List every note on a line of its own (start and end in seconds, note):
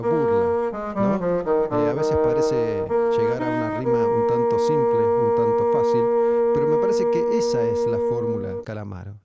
0.02 0.72 A#3
0.72 0.94 G#3
0.94 1.18 G3
1.19 1.43 F3
1.44 1.68 D#3
1.69 1.93 D3
1.94 2.88 D#3
2.88 3.36 A#3
3.38 3.83 D#4
3.83 8.63 A#3